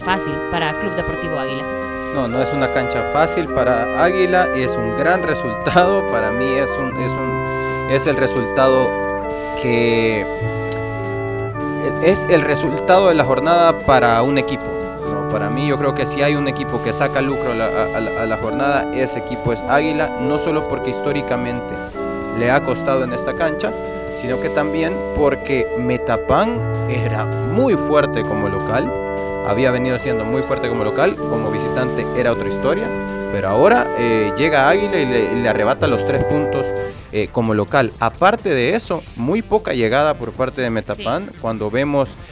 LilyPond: <<
  \new Staff \with { instrumentName = "trumpet" } { \time 4/4 \tempo 4 = 52 dis''2 f''4 dis''8 d''8 | dis''4 d''4 c''4 d''4 | e''2 d''4 e''4~ | e''4 d''2 e''4 |
fis''2. e''4 | d''8 e''2.~ e''8 | d''4 e''2 d''4 | b'4 a'4 b'4 g'4 | }
  \new Staff \with { instrumentName = "horn" } { \time 4/4 ais'4 c''4 d''4 c''4~ | c''4 b'4 g'4 b'4 | a'4. g'8 fis'4 b'4 | a'1~ |
a'4 b'2 e'4 | a'4 b'4 a'4. g'8 | fis'4 b'4 a'8 g'8 fis'4 | d'4 a'4 g'4 d'4 | }
  \new Staff \with { instrumentName = "trombone" } { \time 4/4 g'2 gis'4 g'4 | gis'8 f'8 d'8 g'16 f'16 e'4 d'4~ | d'4 cis'4 d'2 | cis'4 fis'2 cis'4 |
d'2. cis'4 | d'2. cis'4 | d'2 cis'4 a4 | g4 d'2 b4 | }
  \new Staff \with { instrumentName = "tuba" } { \time 4/4 dis'4 c'4 b4 c'4 | f4 g4 c4 g4 | a4 a,4 d4 g4 | a4 d2 a4 |
d'8 cis'8 b8 a8 g8 fis8 g8 e8 | fis4 g4 a4 a,4 | d4 g4 a4 d4 | g4 fis4 g4 g,4 | }
>>